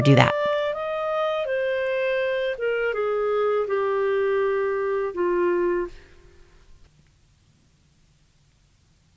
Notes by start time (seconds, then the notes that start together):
0.00 D5
0.74 D#5
1.45 C5
2.58 A#4
2.93 G#4
3.67 G4
5.14 F4